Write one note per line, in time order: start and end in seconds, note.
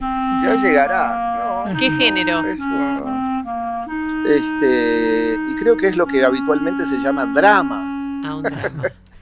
0.00 0.84 C4
0.84 1.69 A#3
1.72 2.57 D#4
2.57 3.00 C#4
3.02 3.44 C4
3.44 3.86 A#3
3.86 6.01 D#4
6.02 8.59 C#4